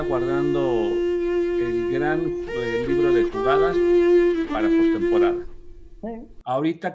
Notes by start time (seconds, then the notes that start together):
0.00 F4
2.47 A#4
2.87 F4
3.33 G4
3.72 F4
4.35 E4
4.49 D4
4.58 E4
5.00 F4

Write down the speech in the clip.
guardando el gran libro de jugadas para postemporada. Ahorita